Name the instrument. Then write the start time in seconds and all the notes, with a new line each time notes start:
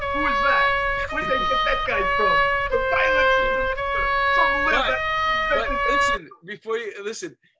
oboe
0.00 C#5
1.08 D#5
1.90 C#5
2.70 C5
3.76 C#5
4.82 D#5
5.65 C#5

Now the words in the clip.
Who is that? Where'd they get that guy from? The violence interrupter. Some but, but listen, before you listen,